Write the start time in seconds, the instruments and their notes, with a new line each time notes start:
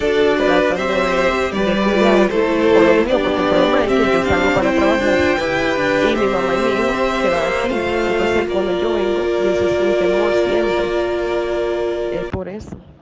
0.00 cello D4, viola F#4, violin A4 D5
0.38 violin B4
0.74 cello C4, viola G4, violin C5 E5
1.51 cello G3, violin B4 D5
1.92 viola F4
2.29 cello A3, viola E4, violin A4 C5
3.06 cello B3, viola D4, violin G4 D5
3.85 viola C4, cello C4, violin E5
4.24 viola D4, violin F5
4.60 viola E4, violin C5 G5
4.98 cello D4, viola F4
5.38 cello E4, viola G4, violin B4
5.76 cello D4
6.14 cello C4, violin C5 E5
7.31 cello A#3
7.69 cello A3, viola F4, violin F5
8.46 cello A#3, violin A#4 D5